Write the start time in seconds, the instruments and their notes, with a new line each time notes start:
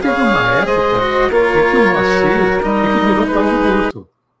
0.00 bassoon C#3, cello G#4, saxophone C#5, oboe F5
0.64 bassoon G#3, saxophone C5, oboe D#5
0.98 cello F#4
1.30 bassoon A#3, cello F4, saxophone A#4, oboe C#5
1.94 bassoon F#3, cello F#4
2.62 bassoon G3, cello D#4, oboe D#5
3.26 bassoon G#3, saxophone G#4, oboe B4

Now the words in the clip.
teve uma época em que o Moacir é que virou pai do Guto.